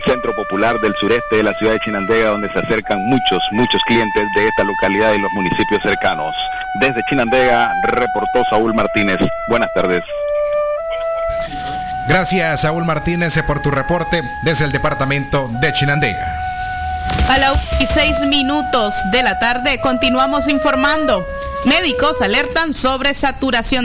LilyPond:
\new Staff \with { instrumentName = "flute" } { \time 4/4 \tempo 4 = 85 d''2 e''2 | fis''4 a''2.~ | a''16 fis''2 g''4 fis''8.~ | fis''16 e''2 d''4 e''8.~ |
e''16 fis''2 gis''4.~ gis''16~ | gis''2 fis''2~ | fis''4 e''4 fis''2 | e''4 dis''4 cis''4 b'4 | }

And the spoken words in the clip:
centro popular del sureste de la ciudad de Chinandega, donde se acercan muchos, muchos clientes de esta localidad y los municipios cercanos. Desde Chinandega, reportó Saúl Martínez. Buenas tardes. Gracias, Saúl Martínez, por tu reporte desde el departamento de Chinandega. A las y seis minutos de la tarde continuamos informando. Médicos alertan sobre saturación